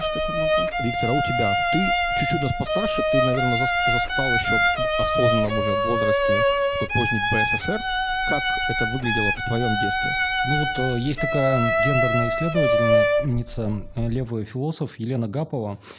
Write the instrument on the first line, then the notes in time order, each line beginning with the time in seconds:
violin
0.00 D#5
0.71 F5
2.66 D#5
3.36 F5
4.08 F#5
4.44 F5
4.75 D#5
5.49 C#5
6.89 G#5
7.60 F#5
9.03 G#5
9.36 F#5
11.17 E5
12.54 D5